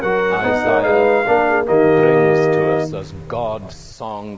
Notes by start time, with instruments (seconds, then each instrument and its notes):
0.00 tuba F#3, trombone F#4, horn A#4, trumpet F#5
0.42 tuba B3, trombone D#4, horn D#5
0.65 tuba A#3, horn C#5
0.83 tuba G#3, horn B4, trumpet F5
1.26 tuba A#3, trombone D4, horn A#4
1.48 horn G#4
1.65 tuba D#3, trombone A#3, horn G4, trumpet D#5